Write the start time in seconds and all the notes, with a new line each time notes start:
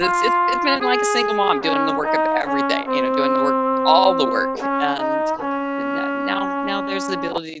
0.00 F4
0.79 G#4
1.62 C#4
2.03 D#4
2.45 C#4
2.85 C4
4.60 C#4
4.98 D#4
5.40 C#4